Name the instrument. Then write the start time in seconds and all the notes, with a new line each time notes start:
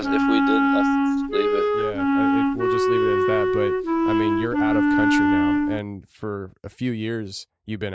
clarinet
0.00 C#4
1.29 G#4
1.93 C#4
2.56 F#4
3.83 E4
4.51 D4